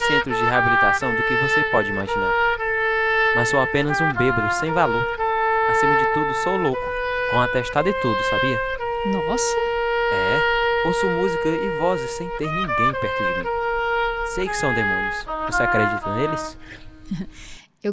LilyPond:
\new Staff \with { instrumentName = "oboe" } { \time 4/4 \tempo 4 = 116 ais'8 a'8 g'4 a'2 | ais'4 a'2~ a'8 g'8 | f'4 ais'4 a'2~ | a'4 b'2 c''4~ |
c''4 ais'2.~ | ais'1 | dis''8 d''8 c''4 ais'2 | gis'4. dis'8 f'4 dis'4 | }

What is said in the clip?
centros de reabilitação do que você pode imaginar. Mas sou apenas um bêbado sem valor. Acima de tudo, sou louco, com atestado e tudo, sabia? Nossa! É, ouço música e vozes sem ter ninguém perto de mim. Sei que são demônios. Você acredita neles? eu